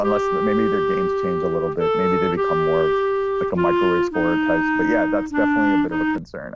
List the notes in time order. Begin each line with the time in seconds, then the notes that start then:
0.02 G4
1.77 A4
2.35 G4
3.54 F4
4.10 D#4
5.30 D4
5.87 D#4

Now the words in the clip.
unless maybe their games change a little bit, maybe they become more of like a microwave scorer types. But yeah, that's definitely a bit of a concern.